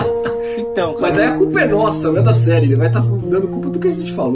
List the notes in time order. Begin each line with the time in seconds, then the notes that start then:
0.00 A#3
1.08 D#3
2.15 A#2
3.20 F3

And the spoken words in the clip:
Então, cara. Mas aí a culpa é nossa, não é da série. Ele vai estar dando culpa do que a gente falou.